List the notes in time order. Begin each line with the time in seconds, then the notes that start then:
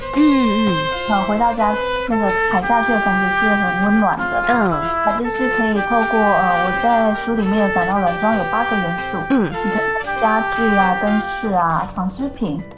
0.00 C5
1.58 B4
2.10 A4
2.61 G4
4.17 F4
4.69 E4
5.23 A4
5.75 G4
7.44 A4
7.94 G4
9.53 A4
10.05 G4